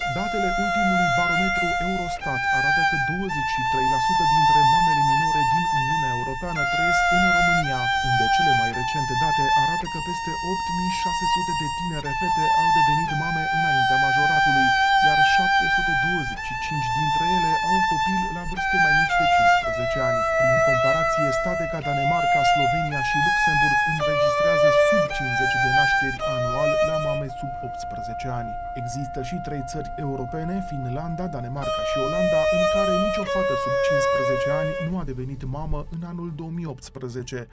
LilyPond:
\new Staff \with { instrumentName = "violin" } { \time 4/4 \tempo 4 = 55 f''2 g''4 a''4~ | a''2 f''4 g''4 | a''4 ais''2 a''4 | g''2. a''4~ |
a''4 g''8 f''8 e''2 | f''4 gis''4 d''4 g''4 | dis''4 f''2.~ | f''4 dis''4. cis''4. | }